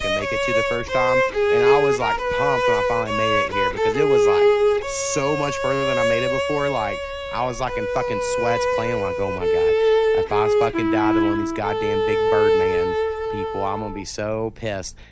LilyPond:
\new Staff \with { instrumentName = "violin" } { \time 4/4 \tempo 4 = 137 dis''8 cis''4. c''4 gis'4~ | gis'8 ais'8 b'2 cis''4 | b'8 a'8 gis'2 cis''4~ | cis''1~ |
cis''4. b'2~ b'8~ | b'4. a'2 gis'8~ | gis'8 e'2 a'4.~ | a'1 | }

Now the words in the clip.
can make it to the first time. And I was like pumped when I finally made it here because it was like so much further than I made it before. Like I was like in fucking sweats playing like, oh my god, if I fucking died to one of these goddamn big Birdman people, I'm gonna be so pissed.